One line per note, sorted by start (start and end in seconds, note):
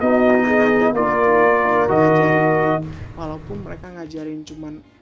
0.00 0.93 B3
0.00 0.94 D#4
0.00 0.45 F#4
0.00 0.94 D#5
0.45 0.92 G#4
0.93 1.87 A#3
0.93 1.87 F4
0.93 2.84 A#4
0.93 1.89 D5
1.87 2.81 D#3
1.87 2.81 F#4
1.87 2.83 D#5